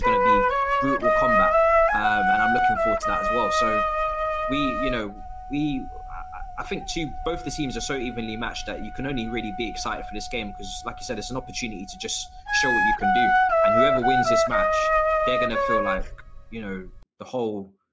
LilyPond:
\new Staff \with { instrumentName = "flute" } { \time 4/4 \tempo 4 = 120 b'4 cis''4 dis''4 e''8. gis''16 | fis''4. e''8 dis''2~ | dis''2 fis''2~ | fis''1~ |
fis''1~ | fis''1~ | fis''4 gis''4 fis''4 e''4 | fis''8 e''8 dis''2 cis''4 | }